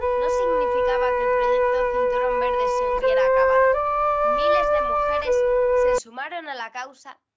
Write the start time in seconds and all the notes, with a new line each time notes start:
0.00 B4
3.01 C5
3.73 D5
5.25 B4